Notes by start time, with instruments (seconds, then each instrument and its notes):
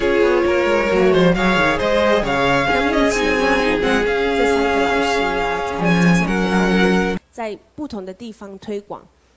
0.00 cello C#4, viola F4, violin G#4 C#5
0.21 cello B3
0.45 cello A#3, violin A#4
0.65 cello G#3
0.90 cello F#3, viola F#4
1.12 cello F3, violin C5
1.33 cello F#3, viola G#4, violin C#5 F5
1.56 cello D#3
1.77 cello G#3, violin C5 D#5
2.21 cello C#3, violin C#5 F5
2.66 viola C#4, cello C#4, violin G#4
2.92 violin D#5
3.11 cello C4, viola D#4, violin G#5
3.39 viola C#4
3.59 viola D#4
3.80 cello G#3, viola C4, violin F#5
4.04 viola C#4, cello C#4, violin F5
5.78 cello F3, violin G#5
6.26 cello F#3, violin A#4 F#5